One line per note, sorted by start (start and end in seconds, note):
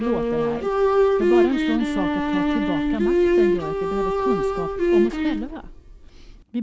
0.00 0.60 A#3
0.61 1.20 G4
1.20 1.50 F4
1.50 1.79 D#4
1.79 2.98 D4
2.98 3.58 F4
3.61 4.78 G4
4.78 5.08 F4
5.12 5.42 D#4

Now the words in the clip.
låter här. För bara en sån sak att ta tillbaka makten gör att vi behöver kunskap om oss själva. Vi